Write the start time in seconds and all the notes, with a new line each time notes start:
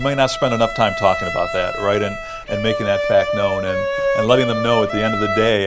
0.00 E5
2.47 D5
3.66 C#5
4.28 D5
4.89 E5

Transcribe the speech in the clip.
may not spend enough time talking about that, right? And, and making that fact known and, and letting them know at the end of the day,